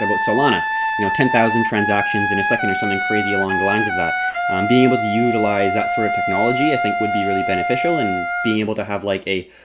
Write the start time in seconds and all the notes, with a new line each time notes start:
0.00 A5
1.75 G#5
2.58 F#5
3.48 G#5
3.89 F#5
4.34 F5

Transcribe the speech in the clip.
about Solana, you know, 10,000 transactions in a second or something crazy along the lines of that. Um, being able to utilize that sort of technology, I think would be really beneficial and being able to have like a